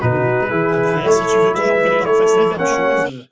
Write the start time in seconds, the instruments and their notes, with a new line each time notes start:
0.00 tuba B2, trombone D#4, horn F#4, trumpet B4
0.48 tuba E3, trombone E4, horn G#4
1.03 tuba A3, horn A4, trumpet C#5
1.54 tuba G#3, horn B4, trumpet E5
2.04 tuba A3, horn A4, trumpet C#5
2.57 tuba A#3, trombone C#4, horn C#5, trumpet F#5